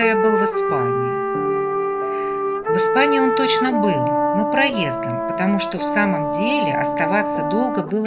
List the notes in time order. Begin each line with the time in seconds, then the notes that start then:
0.00 A4
0.52 G4
2.65 A4
3.69 D4
4.72 E4
5.76 D4